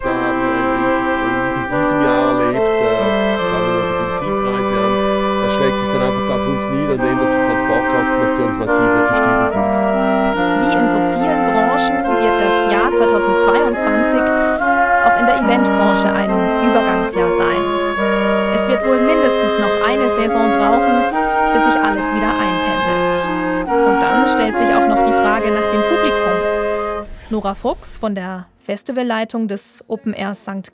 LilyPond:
<<
  \new Staff \with { instrumentName = "flute" } { \time 4/4 \tempo 4 = 71 c''2 d''4 e''4 | d''1~ | d''16 c''2 d''4 e''8.~ | e''16 f''2. cis''8.~ |
cis''16 dis''4 f''4 dis''4.~ dis''16~ | dis''16 cis''4 dis''2~ dis''8. | f''4 g''4 gis''2 | fis''4 f''4 dis''2 | }
  \new Staff \with { instrumentName = "oboe" } { \time 4/4 g'2. c''4~ | c''4 b'2.~ | b'16 g'2 f'4 ais'8.~ | ais'4~ ais'16 a'4 c''4 ais'8.~ |
ais'16 gis'8 fis'8 f'4 ais'4 c''8.~ | c''16 cis''2 c''4.~ c''16 | cis''8 c''8 ais'4 c''2 | ais'4 gis'8 ais'8 c''2 | }
  \new Staff \with { instrumentName = "clarinet" } { \time 4/4 e'2 d'4 a'4~ | a'4 g'2.~ | g'16 dis'2 d'8 c'8 ais8 c'16~ | c'16 d'4 c'4 f'4.~ f'16~ |
f'16 dis'4 cis'2 c'8.~ | c'16 f'4 ais'4 gis'4.~ gis'16~ | gis'4 dis'2 f'8 dis'8 | cis'8 dis'8 f'8 fis'8 gis'2 | }
  \new Staff \with { instrumentName = "bassoon" } { \time 4/4 c'2 b4 a8 g8 | f4 g2.~ | g16 c4 c'4 ais8 a8 g8.~ | g16 f2 a4 ais8.~ |
ais16 c'4 cis'4 g4 a8.~ | a16 ais8 gis8 g4 c'4 gis8. | cis'4 dis'4 gis4 f4 | ais8 c'8 cis'4 gis2 | }
>>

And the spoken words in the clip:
Da haben wir einen Riesensprung in diesem Jahr erlebt. Äh, schauen wir nur die Benzinpreise an. Das schlägt sich dann einfach auf uns nieder, indem dass die Transportkosten natürlich massiver gestiegen sind. Wie in so vielen Branchen wird das Jahr 2022 auch in der Eventbranche ein Übergangsjahr sein. Es wird wohl mindestens noch eine Saison brauchen, bis sich alles wieder einpendelt. Und dann stellt sich auch noch die Frage nach dem Publikum. Nora Fuchs von der Festivalleitung des Open Air St.